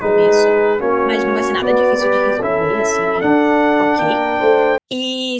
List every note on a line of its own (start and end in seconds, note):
0.00 0.80 G#3
0.00 0.78 D#4
0.00 0.79 G#4
0.00 0.80 B4
0.78 1.60 A#3
0.78 1.58 C#4
0.78 1.98 F#4
0.78 1.61 C#5
1.60 2.40 B3
1.60 2.00 B3
1.60 2.42 D5
1.98 2.40 G4
1.98 2.38 B4
2.40 3.20 C#4
2.40 3.21 E4
2.40 4.00 A4
2.40 3.20 E5
3.20 3.98 D4
3.20 4.78 D4
3.20 3.99 F#5
3.98 4.38 A#3
3.98 4.39 A#4
3.98 4.78 G5
4.39 4.78 A3
4.39 4.78 C5